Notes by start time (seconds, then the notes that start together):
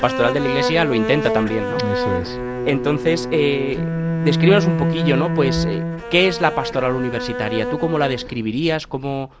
0.00 C4
0.36 B3
0.72 A3
1.48 B3
2.24 B2
3.74 E3
5.99 A#3
6.75 B3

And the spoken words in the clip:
pastoral de la Iglesia lo intenta también, ¿no? Eso es. Entonces, eh, descríbanos un poquillo, ¿no? Pues, eh, ¿qué es la pastoral universitaria? ¿Tú cómo la describirías? ¿Cómo,